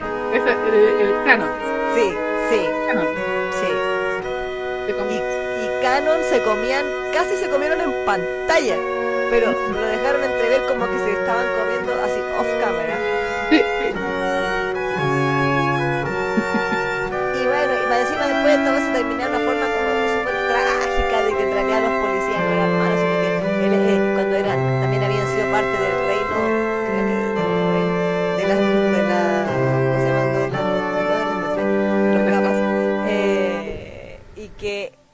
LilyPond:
<<
  \new Staff \with { instrumentName = "violin" } { \time 4/4 \tempo 4 = 57 gis'4. ais'8 b'4 cis''4 | dis''1~ | dis''16 cis''4 dis''4 cis''4 dis''8.~ | dis''16 f''4 fis''8. gis''4~ gis''16 a''8.~ |
a''16 g''2 f''4 g''8 f''16~ | f''16 e''4 d''2 e''8.~ | e''2 d''2 | c''4 d''4 b'2 | }
  \new Staff \with { instrumentName = "trumpet" } { \time 4/4 dis'2 gis'8 b'4 ais'8 | b'1~ | b'16 cis''4 b'4 ais'4 b'8.~ | b'4~ b'16 ais'8. b'16 cis''8. b'16 ais'8.~ |
ais'16 d''4 e''4 d''4.~ d''16~ | d''16 c''2 b'4 c''8.~ | c''2. b'4 | g'4 a'4 g'2 | }
  \new Staff \with { instrumentName = "horn" } { \time 4/4 b4. cis'8 dis'4 fis'4~ | fis'1~ | fis'1~ | fis'16 gis'4 cis'8 fis'4 f'8 fis'8.~ |
fis'4~ fis'16 e'4 a'4 g'8.~ | g'4~ g'16 a'4 g'4.~ g'16~ | g'4 a'2 g'8 f'8 | e'4 d'2. | }
  \new Staff \with { instrumentName = "double bass" } { \time 4/4 gis2. fis4 | b1~ | b16 ais4 b4 fis4 b8 ais16~ | ais16 gis4 fis4 cis4 fis8.~ |
fis16 b4 cis'4 d'8 c'8 b8.~ | b16 c'4 f4 g4 c8. | c'8 b8 a8 g8 f4 g4 | c4 fis4 g2 | }
>>